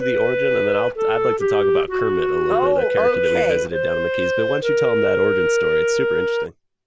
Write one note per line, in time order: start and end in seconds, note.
0.00 0.92 B4
0.95 1.39 A4
1.39 1.85 G4
1.88 2.74 F#4
2.74 3.67 B4
3.70 4.62 C5
4.62 6.46 A#4